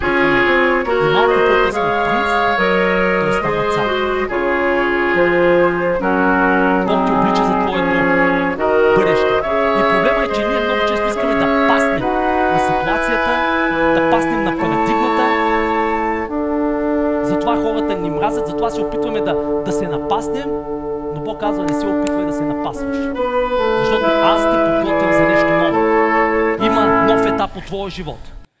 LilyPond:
<<
  \new Staff \with { instrumentName = "flute" } { \time 4/4 \tempo 4 = 70 cis''4. dis''8 f''4 dis''4~ | dis''4 cis''4 c''4 ais'4 | gis'4 cis''4 dis''4 e''4 | dis''4 e''4 fis''4 gis''4~ |
gis''4 a''2 fis''4~ | fis''1~ | fis''1 | e''4 d''4 cis''4 a'4 | }
  \new Staff \with { instrumentName = "oboe" } { \time 4/4 gis'4 ais'8 c''8 cis''2 | c''4 gis'2 fis'4 | dis'4 gis'4 ais'8 c''8 cis''4 | c''4 cis''4 b'2~ |
b'4 cis''2 a'4~ | a'1~ | a'2. b'4~ | b'4 gis'4 a'4 e'4 | }
  \new Staff \with { instrumentName = "clarinet" } { \time 4/4 f'4 fis'4 gis'4 ais'4 | gis'8 fis'8 f'2 cis'4 | c'4 cis'4 fis'4 gis'4~ | gis'2 fis'4 e'4~ |
e'2. d'4~ | d'1~ | d'1 | e'2. cis'4 | }
  \new Staff \with { instrumentName = "bassoon" } { \time 4/4 cis'8 c'8 ais4 gis4 fis4 | gis4 cis4 f4 fis4~ | fis4 f4 dis4 cis4 | gis4 cis'4 dis'4 e'4 |
e4 a2 d'4~ | d'4 d2.~ | d4 d'4. cis'8 b8 a8 | gis4 e4 a4 a,4 | }
>>